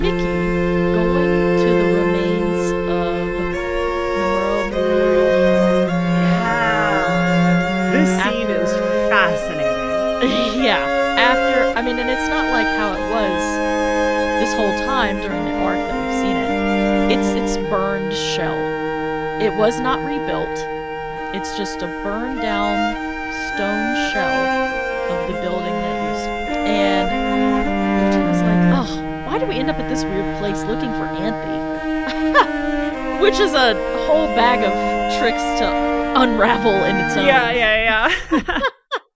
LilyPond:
<<
  \new Staff \with { instrumentName = "violin" } { \time 4/4 \tempo 4 = 51 c''2. cis''4 | dis''4 f''2 dis''4~ | dis''4 f''4 g''4 gis''4~ | gis''4 f''2 g''4~ |
g''2. f''8 g''8~ | g''4. f''2~ f''8~ | f''8 g''2.~ g''8~ | g''4 f''2 g''4 | }
  \new Staff \with { instrumentName = "violin" } { \time 4/4 a'2. ais'4 | c''4 cis''2 c''4 | dis''4 cis''8 c''8 ais'4 c''4~ | c''4 ais'2.~ |
ais'1~ | ais'8 c''2 ais'4.~ | ais'1 | c''2 ais'2 | }
  \new Staff \with { instrumentName = "viola" } { \time 4/4 f'1 | fis'4 gis'2.~ | gis'2 dis'2~ | dis'4 d'8 c'8 d'4 dis'4~ |
dis'1~ | dis'2~ dis'8 d'8 c'8 d'8~ | d'8 dis'2.~ dis'8~ | dis'2 d'4 ais4 | }
  \new Staff \with { instrumentName = "cello" } { \time 4/4 f2. ais4 | gis8 fis8 f8 dis8 f8 fis8 gis4 | c'4 cis'4 dis'4 gis4~ | gis2 g4 dis4~ |
dis2 dis'2 | d'8 c'8 ais8 gis4 ais8 gis8 g8 | f8 dis2~ dis8 dis'8 d'8 | c'8 ais8 gis4 ais4 dis4 | }
>>